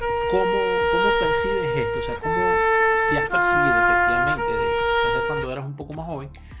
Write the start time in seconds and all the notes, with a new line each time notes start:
0.00 A#4
2.22 A4
3.29 F4
4.37 A#4